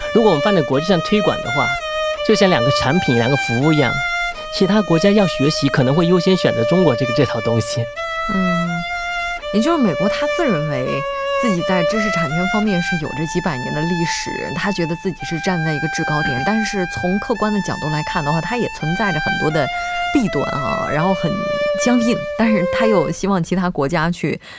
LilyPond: \new Staff \with { instrumentName = "violin" } { \time 4/4 \tempo 4 = 83 d''4 dis''4 f''8 dis''8 d''4 | g''4 f''4 dis''2 | d''2. e''4 | f''4 d''2 cis''4 |
d''8 e''8 f''8 g''8 a''2~ | a''4 g''2. | a''2 g''4 f''4 | e''4 d''2 c''4 | }